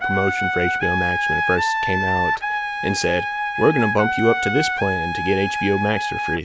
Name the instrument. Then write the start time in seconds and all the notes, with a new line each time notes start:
trumpet
0.00 F#5
0.80 G#5
1.57 A5
2.40 G#5
3.97 F#5
4.78 G#5